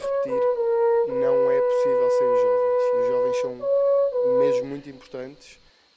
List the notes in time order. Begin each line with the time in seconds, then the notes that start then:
0.00 C#5
0.28 B4
0.56 A#4
1.08 B4
3.59 C#5
4.11 B4